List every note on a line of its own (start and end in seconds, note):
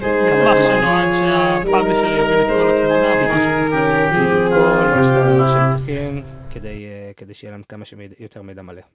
0.00 0.82 G#3
0.00 0.82 D#4
0.00 1.65 G#4
0.00 0.82 C5
0.82 1.62 F3
0.82 1.63 F4
0.82 1.65 C#5
1.62 2.45 G3
1.62 3.69 D#4
1.62 2.47 A#4
1.62 2.88 A#4
2.47 3.30 G#3
2.47 3.27 C5
2.88 3.70 G#4
3.27 4.10 D#3
3.27 4.10 A#4
3.70 4.12 C#4
3.70 4.50 G4
4.10 4.92 F3
4.10 5.77 C4
4.10 4.94 G#4
4.50 5.32 F4
4.94 5.76 C3
4.94 5.78 G4
5.37 5.78 E4